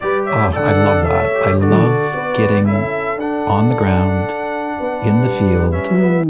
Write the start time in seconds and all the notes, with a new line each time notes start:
0.00 G3 G4 B4 D5
0.25 C#5 E5
0.52 D3 A4 D5 F#5
1.04 A3 C#5 E5
1.34 G4
1.58 D3 F#4 A4 D5
2.14 B3 B4
2.64 C#4 E4 A4 E5
3.16 D4 F#5
4.78 B3 B4
5.19 G3
5.71 C#4 E5
5.98 B3